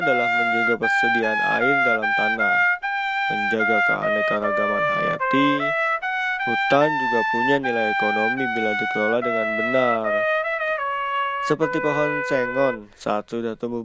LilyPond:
\new Staff \with { instrumentName = "trumpet" } { \time 4/4 \tempo 4 = 150 f''2 g''4 gis''4 | f''4 g''4 f''4 g''4~ | g''4 f''4 dis''4 d''4~ | d''4 c''4 e''4 fis''4 |
g''4 a''2 g''4~ | g''4 fis''2 e''4~ | e''4 dis''4 e''8 dis''8 cis''4~ | cis''4 b'2. | }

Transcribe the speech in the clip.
adalah menjaga persediaan air dalam tanah, menjaga keanekaragaman hayati. Hutan juga punya nilai ekonomi bila dikelola dengan benar. Seperti pohon sengon saat sudah tumbuh